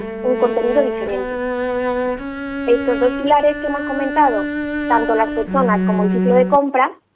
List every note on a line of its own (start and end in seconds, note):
0.00 1.09 A3
1.10 2.18 B3
2.18 3.27 C#4
3.28 5.46 D4
5.46 6.56 F#3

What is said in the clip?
un contenido diferente. Estos dos pilares que hemos comentado, tanto las personas como el ciclo de compra,